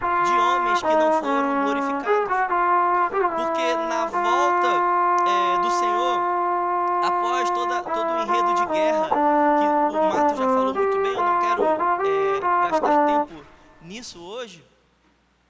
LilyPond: \new Staff \with { instrumentName = "trombone" } { \time 4/4 \tempo 4 = 145 f'2 dis'4 cis'4~ | cis'4 gis'8 fis'8 f'4. g'16 f'16 | e'2 f'2~ | f'1~ |
f'2. e'4 | f'4 dis'4 d'2 | dis'8 d'8 c'4 g'4 f'4 | dis'8 f'8 g'4 f'8. dis'16 d'4 | }